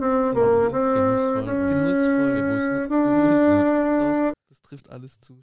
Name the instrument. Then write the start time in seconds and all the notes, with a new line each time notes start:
bassoon
0.00 C4
0.34 A#3
0.71 C4
1.45 C#4
2.89 D4